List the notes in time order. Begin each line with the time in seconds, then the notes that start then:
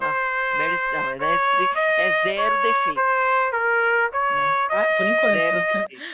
0.01 C5
1.19 C#5
1.75 D#5
2.37 C#5
2.96 C5
3.52 A#4
4.12 C#5
4.69 D#5